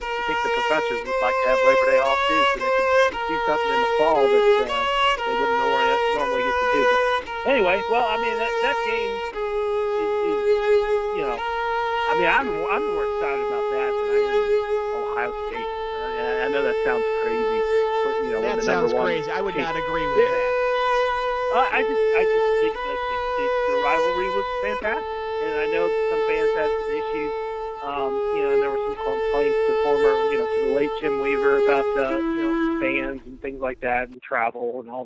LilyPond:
\new Staff \with { instrumentName = "violin" } { \time 4/4 \tempo 4 = 58 ais'4 c''4 cis''8 c''8 ais'4 | gis'8 cis''8 ais'4 b'4 ais'4~ | ais'4 gis'2 ais'4 | gis'2. a'4~ |
a'2. b'4~ | b'4 a'4 b'2 | a'2. gis'4 | a'2 gis'4 e'4 | }